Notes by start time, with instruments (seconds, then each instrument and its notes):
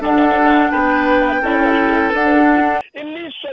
0.00 bassoon D4, clarinet D4, oboe A4, flute F#5
0.70 bassoon B3, oboe B4, flute G5
1.41 bassoon C#4, clarinet E4, oboe A4
2.12 bassoon D4, clarinet D4, flute F#5